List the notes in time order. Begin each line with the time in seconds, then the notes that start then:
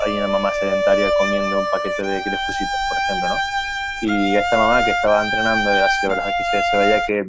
0.00 D5
2.03 G5
4.07 F5
5.07 G5
6.09 F5